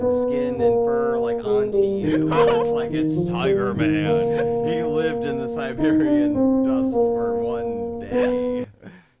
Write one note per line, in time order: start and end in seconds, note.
0.00 0.58 B3
0.58 1.43 A#3
1.43 1.72 G#3
1.72 2.00 G3
2.03 2.32 D#3
2.34 2.90 A#3
2.90 3.15 D#3
3.15 3.43 F3
3.43 3.72 G3
3.76 4.05 D#3
4.05 5.78 A#3
5.78 6.04 D#4
6.04 6.33 D4
6.34 6.92 C4
6.92 8.07 A#3
8.11 8.64 B3